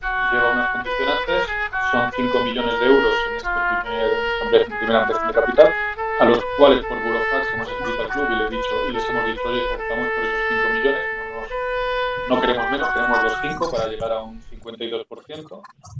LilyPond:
\new Staff \with { instrumentName = "oboe" } { \time 4/4 \tempo 4 = 141 fis'2 b'4 ais'8 gis'8 | fis'4 b'4 ais'2 | f'4 ais'2 gis'8 fis'8 | e'8 fis'8 gis'4 a'4 b'4 |
a'2 b'4 fis'4 | b'4 a'4 b'4 a'4~ | a'2. b'4~ | b'4 a'8 g'8 fis'2 | }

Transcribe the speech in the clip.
lleva unos condicionantes son 5 millones de euros en, este primer, en esta primera ampliación de capital, a los cuales por Burofax hemos escrito al club y, le dicho, y les hemos dicho, oye, optamos por esos 5 millones, no, nos, no queremos menos, queremos los 5 para llegar a un 52%.